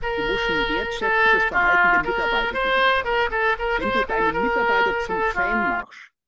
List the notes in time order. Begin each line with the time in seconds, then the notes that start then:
0.02 A#4
1.00 A4
1.53 F4
2.03 A#4
2.53 C5
3.04 A#4
3.31 A4
3.58 A#4
3.80 C5
4.08 A4
4.33 A#4
5.08 A4
5.34 F4